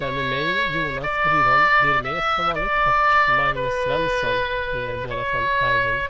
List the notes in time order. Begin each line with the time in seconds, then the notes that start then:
0.00 C#5
1.02 D5
2.03 E5
2.54 D5
3.55 B4
5.09 C#5